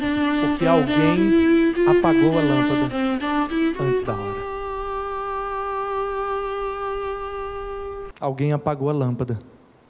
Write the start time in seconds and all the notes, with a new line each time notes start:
0.00 D4
0.59 C4
0.87 D4
1.16 E4
1.75 F4
2.03 E4
2.31 D4
2.90 C4
3.20 D4
3.49 E4
3.74 F#4
4.06 G4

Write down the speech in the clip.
Porque alguém apagou a lâmpada antes da hora. Alguém apagou a lâmpada,